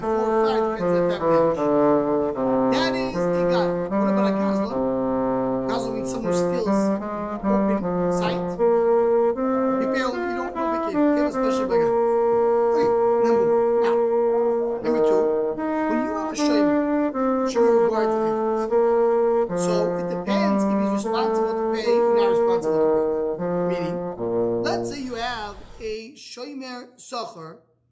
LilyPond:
\new Staff \with { instrumentName = "bassoon" } { \time 4/4 \tempo 4 = 77 a4 f8 e8 d4 c4 | f4 g4 c2 | f8 g8 gis8 g8 f4 ais4 | c'4 f'8 e'8 d'8 c'8 ais4~ |
ais2. dis4 | dis'4 d'4 c'8 ais8 a4 | ais4 f4 g4 a4 | ais4 dis4 f4 ais,4 | }